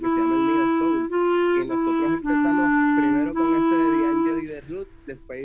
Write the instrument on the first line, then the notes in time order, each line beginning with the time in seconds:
clarinet
0.00 E4
1.09 F4
1.65 E4
2.21 D4
3.32 E4